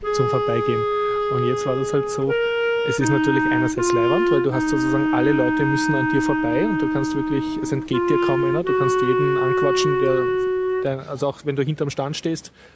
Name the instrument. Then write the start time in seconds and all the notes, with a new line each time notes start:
clarinet
0.02 G#4
2.27 A#4
2.99 D#4
3.75 F4
4.48 D#4
7.91 F4
8.62 F#4